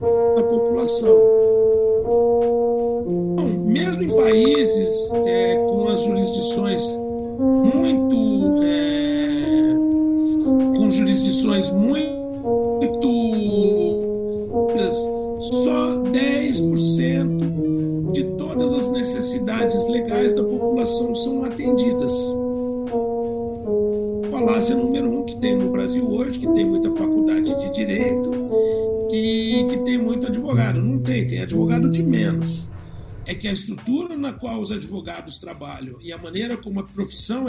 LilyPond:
\new Staff \with { instrumentName = "tuba" } { \time 4/4 \tempo 4 = 59 ais4 a4 ais4 f4 | a4 ais2~ ais16 c'8.~ | c'16 d'4 dis'4 c'4 cis'8.~ | cis'16 ais4 gis4 ais4 b8.~ |
b16 e4 dis8 fis8 b4 ais8 gis16~ | gis16 ais4 b4~ b16 ais8. gis8. | ais4 b4 e'8 dis'8 cis'8 b8 | a4 b4 b,4 e4 | }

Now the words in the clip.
da população. Bom, mesmo em países é, com as jurisdições muito. É, com jurisdições muito. Só 10% de todas as necessidades legais da população são atendidas. Falácia número um que tem no Brasil hoje, que tem muita faculdade de direito e que tem muito advogado. Não tem, tem advogado de menos é que a estrutura na qual os advogados trabalham e a maneira como a profissão